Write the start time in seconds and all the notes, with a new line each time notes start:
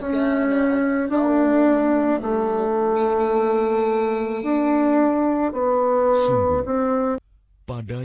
0.00 C#4
1.09 D4
2.22 A3
4.42 D4
5.52 B3
6.65 C4